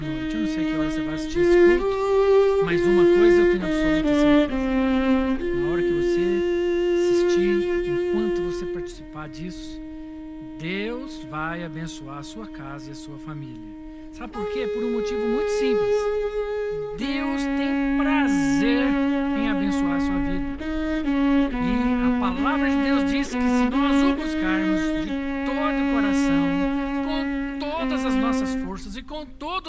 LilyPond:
\new Staff \with { instrumentName = "viola" } { \time 4/4 \tempo 4 = 67 dis'4. f'8 g'4 f'4 | dis'8 d'8 c'4 f'2~ | f'2 dis'2~ | dis'1 |
gis'2. cis'4~ | cis'2. dis'8 cis'8 | b4 cis'4 b8 cis'8 dis'4 | cis'2. c'4 | }